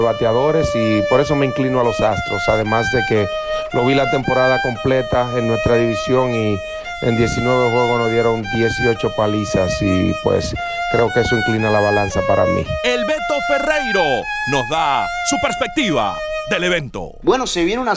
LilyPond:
\new Staff \with { instrumentName = "violin" } { \time 4/4 \tempo 4 = 114 d''2.~ d''8 dis''8 | f''4 g''4 dis''4 f''4 | g''4 dis''2.~ | dis''4 f''2. |
g''4 dis''2. | f''4 fis''4 gis''4 cis''4 | dis''4 f''4 g''4 gis''4 | f''2 dis''2 | }